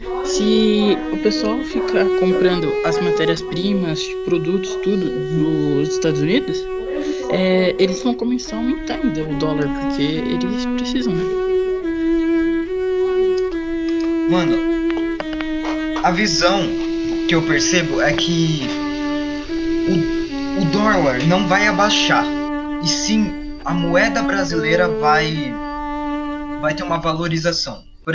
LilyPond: \new Staff \with { instrumentName = "viola" } { \time 4/4 \tempo 4 = 71 fis'4 dis'4 fis'4 gis'4 | fis'1~ | fis'2 dis'4 cis'4 | b4 fis'4 e'4 fis'4 |
e'2 dis'4 e'4~ | e'2 d'4 e'4 | cis'4 d'2. | cis'4 a4 d'2 | }